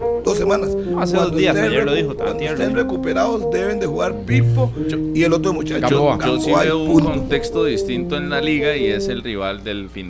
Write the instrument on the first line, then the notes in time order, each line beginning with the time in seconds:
tuba
0.00 A#3
0.25 G#3
0.42 G3
0.85 F3
1.28 D#3
1.68 G#3
2.18 A#3
2.57 C4
3.40 A#3
4.28 A#2
4.75 D#3
6.22 D#4
6.86 D4
7.07 C4
7.30 A#3
7.52 A3
7.72 G3
7.92 F3
8.32 A#3
8.57 A3
8.77 G3